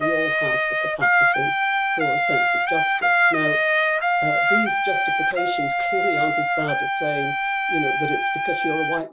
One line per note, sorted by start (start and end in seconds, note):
0.00 0.99 D#5
1.00 1.33 F5
1.33 2.00 G5
2.00 2.66 F5
2.67 3.00 G5
3.01 3.33 F5
3.33 4.00 D#5
4.01 4.65 F5
4.65 5.32 G5
5.35 6.67 F5
6.67 9.01 G5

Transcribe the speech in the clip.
we all have the capacity for a sense of justice. Now, uh, these justifications clearly aren't as bad as saying, you know, that it's because you're a white